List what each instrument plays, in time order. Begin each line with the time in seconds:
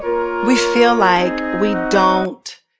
0.00 bassoon A#3, clarinet F4, oboe A#4, flute C#5
1.13 bassoon C4, clarinet D#4, oboe G#4, flute D#5
1.72 oboe F#4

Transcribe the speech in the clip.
we feel like we don't